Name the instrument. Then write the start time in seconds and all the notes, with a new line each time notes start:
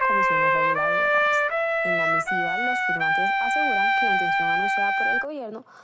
trumpet
0.00 C5
0.74 D5
1.50 E5
2.26 F#5
2.99 G5